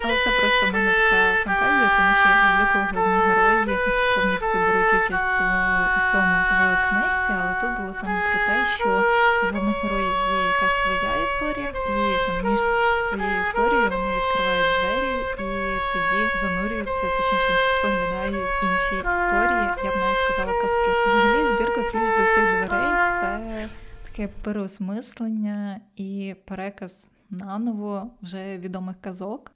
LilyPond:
\new Staff \with { instrumentName = "oboe" } { \time 4/4 \tempo 4 = 82 b'4 a'4 g'2 | a'4 b'4 a'4 fis'4~ | fis'2. gis'4 | ais'4 cis''2. |
c''4 ais'4 gis'8 ais'8 c''4~ | c''4 cis''2 c''4~ | c''4 cis''4 f'4 c''4 | ais'2 a'4 f'4 | }